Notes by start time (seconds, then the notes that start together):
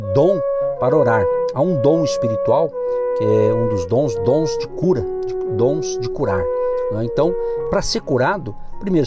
0.00 C#5
0.76 B4
1.58 C#5
2.71 B4
3.91 A#4
4.70 F#4
6.21 B4
7.03 A#4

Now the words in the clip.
dom para orar. Há um dom espiritual, que é um dos dons, dons de cura, dons de curar. É? Então, para ser curado, primeiro